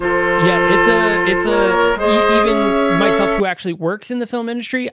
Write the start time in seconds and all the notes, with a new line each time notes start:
0.00 F3 F4 A4 C5
1.44 A#3 A#4 C#5
1.95 G#3 G#4 C5 D#5
2.42 C#4 C#5 E5
2.97 A4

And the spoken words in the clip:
Yeah, it's a it's a e- even myself who actually works in the film industry,